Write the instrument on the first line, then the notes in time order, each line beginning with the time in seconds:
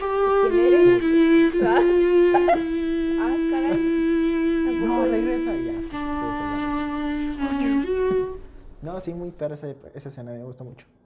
viola
0.00 G4
0.50 F4
1.01 E4
1.52 F4
2.52 E4
5.91 D4
7.38 C#4
7.84 F#4